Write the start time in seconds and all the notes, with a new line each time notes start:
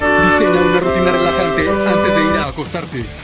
0.00 D4 F#4 A4 D5
0.43 B4
0.80 C4 G4 C5 E5
1.65 G3 B4 D5